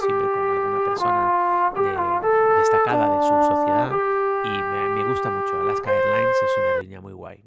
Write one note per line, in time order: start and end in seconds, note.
0.00 0.97 G4
0.99 1.72 F4
1.75 1.97 G4
1.97 2.21 F4
2.22 2.90 A4
2.90 3.87 D4
3.90 5.83 G4
5.86 6.81 C5